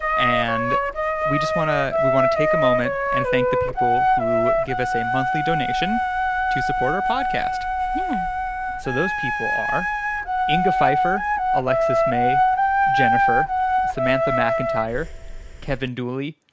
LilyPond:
\new Staff \with { instrumentName = "flute" } { \time 4/4 \tempo 4 = 129 dis''4 cis''4 dis''2 | e''4 dis''4 cis''4 b'4 | fis''4 e''4 fis''2~ | fis''1~ |
fis''2. gis''4~ | gis''2 fis''2 | gis''8 fis''8 e''4 fis''4 g''4~ | g''4 fis''4 e''2 | }